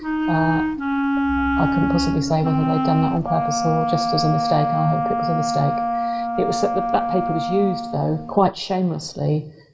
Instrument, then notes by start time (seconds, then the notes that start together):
clarinet
0.00 D#4
0.76 C#4
2.41 C4
3.22 A#3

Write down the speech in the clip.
Uh, I couldn't possibly say whether they'd done that on purpose or just as a mistake. I hope it was a mistake. It was that, that paper was used, though, quite shamelessly